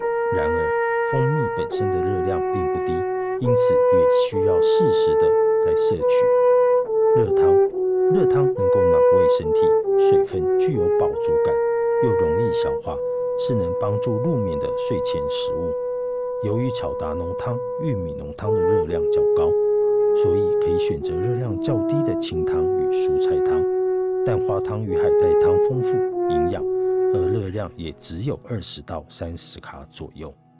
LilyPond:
\new Staff \with { instrumentName = "horn" } { \time 4/4 \tempo 4 = 70 ais'2 fis'2 | b'4 a'2 b'4 | a'8 g'8 fis'4 b'4 a'8 g'8 | fis'8 gis'8 ais'2 b'4~ |
b'1~ | b'4. a'8 gis'2~ | gis'8 fis'8 e'4 fis'2~ | fis'4 gis'4 fis'8 f'8 fis'4 | }